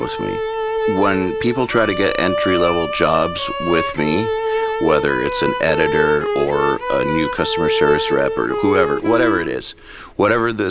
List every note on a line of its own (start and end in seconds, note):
0.00 1.68 A4
1.68 3.38 D5
3.38 3.94 C#5
3.96 5.07 A4
5.07 5.63 B4
5.66 6.20 A4
6.20 6.48 G#4
6.50 6.78 A4
6.79 7.36 B4
7.36 8.47 A4
8.47 9.02 G#4
9.02 9.59 E4